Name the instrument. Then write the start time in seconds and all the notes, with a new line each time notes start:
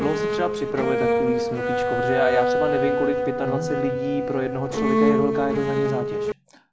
double bass
0.00 G#3
0.80 A#3
1.55 B3
4.75 A3
5.53 G#3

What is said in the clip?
dlouho se třeba připravuje takový smutíčko? Protože já, já třeba nevím, kolik 25 mm-hmm. lidí pro jednoho člověka, jak velká je to na něj zátěž.